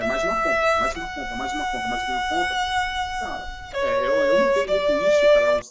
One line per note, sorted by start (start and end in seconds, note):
0.00 0.94 E5
0.95 3.73 F#5
3.73 4.67 C#5
4.67 5.61 D5